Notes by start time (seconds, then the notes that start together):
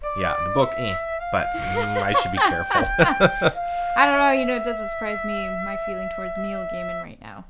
0.02 D5
0.60 E5
1.19 F5
2.34 G5
3.53 F5
4.11 E5